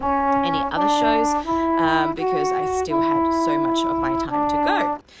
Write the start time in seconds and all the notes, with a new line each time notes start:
0.00 C#4
0.73 D4
1.43 E4
2.16 F#4
2.86 E4
4.26 D4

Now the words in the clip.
any other shows um, because I still had so much of my time to go.